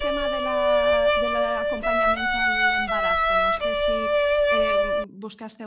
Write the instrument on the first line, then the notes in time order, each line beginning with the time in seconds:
violin
0.00 D5
1.82 E5
2.16 F#5
2.87 E5
3.59 D5